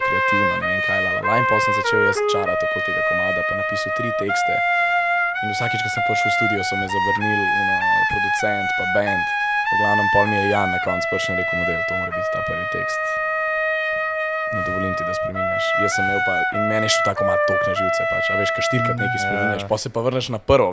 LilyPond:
\new Staff \with { instrumentName = "trumpet" } { \time 4/4 \tempo 4 = 98 c''4 dis''4 c''4 ais'8 gis'8 | dis''2. f''4~ | f''8. fis''4 f''4 fis''8 ais''8 gis''16~ | gis''8. a''8 gis''8 fis''4 gis''4 a''16~ |
a''8. gis''8 fis''8 e''2 dis''16~ | dis''1~ | dis''4 e''4 fis''4 e''4 | d''4 e''2 fis''4 | }